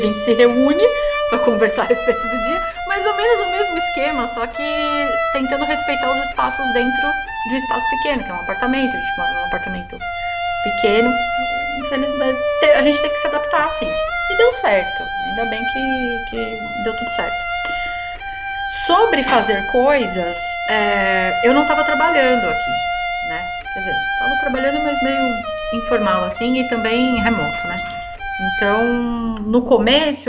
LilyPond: \new Staff \with { instrumentName = "violin" } { \time 4/4 \tempo 4 = 66 d''2 e''4 f''4~ | f''4 e''4 f''4 g''4 | a''4 g''2 f''4~ | f''4 d''2 dis''8 f''8 |
g''2 f''2 | g''2 f''2~ | f''2 g''4 f''4 | dis''4 f''2 g''4 | }